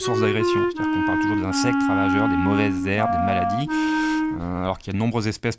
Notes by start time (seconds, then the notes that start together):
0.00 F#4
0.36 F4
0.73 D#4
1.45 C#4
2.94 A#3
3.64 D#4